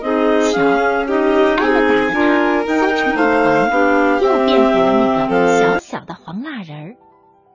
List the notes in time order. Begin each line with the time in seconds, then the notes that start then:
0.00 C4 D#4 G#4 D#5
0.52 C#4 F5
1.07 D#4 G4 D#5
1.58 C4 G#4 G#5
2.12 D4 F4 A#4
2.63 D#4 G5
3.14 A3 C5 F5
3.69 B3 D4 G4
4.20 C4 E5
4.73 C3
5.28 F3 A4 F5